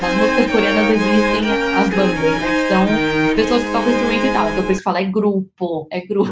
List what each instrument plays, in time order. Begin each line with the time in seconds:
0.00 cello C4, viola D#4, violin C5 G#5
0.46 cello A#3, violin C#5 G5
0.93 cello G#3, violin C5 G#5
1.41 cello A#3, viola C#4, violin A#4 G5
1.90 cello C4, viola D#4, violin G#4 G#5
2.16 cello C#4, violin A#4
2.40 cello D#4, violin C5
2.86 cello D#3, violin A#4 G5
3.35 cello G#3, violin C5 G#5